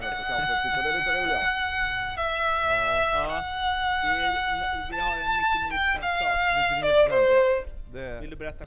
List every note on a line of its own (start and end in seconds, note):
0.00 2.17 F#5
2.17 3.26 E5
3.29 4.91 F#5
4.91 5.70 A5
5.70 5.97 G5
6.02 6.82 F5
6.82 7.09 D5
7.10 7.64 C5